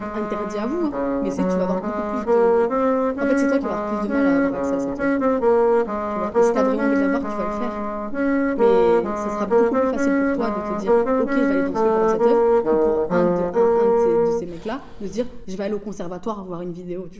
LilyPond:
\new Staff \with { instrumentName = "bassoon" } { \time 4/4 \tempo 4 = 133 gis2 cis4 fis4 | gis4 ais4 c'4 cis'4 | gis4 cis'4 cis4 cis'8 c'8 | ais4 gis4 ais8 c'8 cis'4 |
gis2 cis'4 ais4 | gis4 ais8 c'8 cis'4 gis4 | ais8 c'8 cis'4 a4 ais4 | dis4 f4 ais2 | }